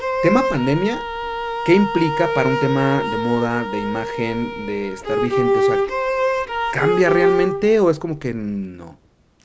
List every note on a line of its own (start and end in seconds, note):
0.00 0.55 C5
0.55 5.02 A#4
5.04 5.30 G#4
5.30 5.87 G4
5.88 6.46 C5
6.47 6.76 A#4
6.78 7.05 G#4
7.05 7.62 G4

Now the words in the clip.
tema pandemia, ¿qué implica para un tema de moda, de imagen, de estar vigente? O sea, ¿cambia realmente o es como que no?